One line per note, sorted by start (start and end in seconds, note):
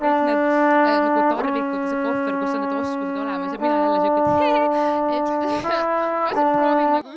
0.00 1.36 D4
1.41 3.59 C#4
3.59 5.63 D4
5.63 6.31 E4
6.35 7.01 D4